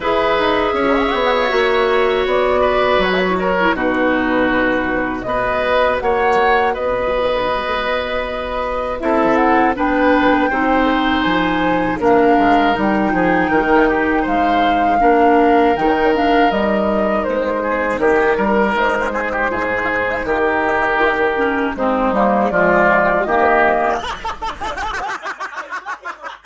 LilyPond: <<
  \new Staff \with { instrumentName = "flute" } { \time 4/4 \tempo 4 = 80 e''2. d''4 | cis''4 b'2 dis''4 | fis''4 dis''2. | e''8 fis''8 g''2 gis''4 |
f''4 g''2 f''4~ | f''4 g''8 f''8 dis''4 c''4 | ais'4 c''2 ais'4~ | ais'4 c''4 d''4 dis''4 | }
  \new Staff \with { instrumentName = "oboe" } { \time 4/4 b'4 cis''2~ cis''8 b'8~ | b'8 ais'8 fis'2 b'4 | cis''4 b'2. | a'4 b'4 c''2 |
ais'4. gis'8 ais'8 g'8 c''4 | ais'2.~ ais'8 gis'8 | g'8 ais'4 gis'16 g'16 gis'4 g'4~ | g'4 dis'4 f'4 g'4 | }
  \new Staff \with { instrumentName = "clarinet" } { \time 4/4 gis'2 fis'2~ | fis'8. e'16 dis'2 fis'4~ | fis'1 | e'4 d'4 dis'2 |
d'4 dis'2. | d'4 dis'8 d'8 dis'2~ | dis'1~ | dis'8 cis'8 c'8 ais8 gis4 ais4 | }
  \new Staff \with { instrumentName = "bassoon" } { \time 4/4 e'8 dis'8 cis'8 b8 ais4 b4 | fis4 b,2 b4 | ais4 b2. | c'4 b4 c'4 f4 |
ais8 gis8 g8 f8 dis4 gis4 | ais4 dis4 g4 gis4 | dis8 g8 gis4 gis,4 dis4~ | dis4 gis8 g8 f4 dis4 | }
>>